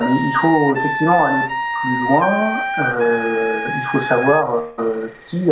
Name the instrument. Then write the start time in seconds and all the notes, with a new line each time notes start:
trumpet
0.00 A#5
0.75 A5
1.49 A#5
2.21 G5
2.99 G#5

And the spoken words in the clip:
mais il faut effectivement aller plus loin, euh, il faut savoir euh, qui